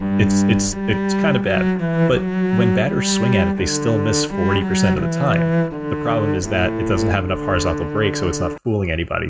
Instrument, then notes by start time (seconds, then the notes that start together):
cello
0.00 G2
0.72 G3
1.44 F#3
1.80 E3
2.12 F#3
2.86 G3
3.58 D3
4.30 G3
4.61 F#3
4.99 E3
5.71 D3
6.44 A2
7.15 D3